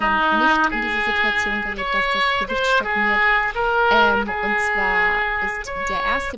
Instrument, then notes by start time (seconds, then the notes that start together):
oboe
0.00 D#4
0.70 G#4
1.76 C#5
2.47 C5
2.83 G#4
3.55 A#4
4.26 G#4
5.66 C#5